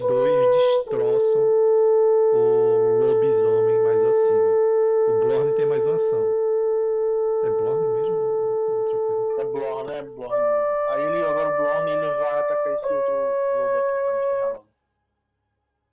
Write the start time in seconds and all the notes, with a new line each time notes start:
0.00 B4
0.86 A4
10.29 D5
12.83 C#5